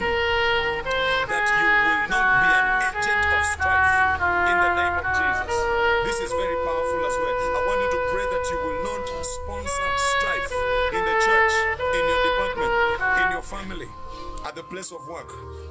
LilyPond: \new Staff \with { instrumentName = "oboe" } { \time 4/4 \tempo 4 = 143 ais'2 c''4 gis'4~ | gis'4 fis'2 gis'4~ | gis'8 fis'4. f'2 | fis'4 ais'2 b'4~ |
b'1~ | b'2. cis''4~ | cis''4 b'4 a'2 | b'2 ais'4 fis'4 | }